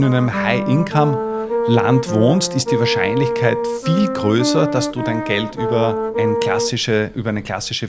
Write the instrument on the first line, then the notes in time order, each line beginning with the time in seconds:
bassoon
0.00 G#3
0.32 G3
0.90 A3
1.48 A#3
2.04 F3
2.64 A#3
3.82 C4
4.36 D4
4.95 D#4
5.56 A3
6.12 A#3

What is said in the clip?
du in einem High-Income Land wohnst, ist die Wahrscheinlichkeit viel größer, dass du dein Geld über, ein klassische, über eine klassische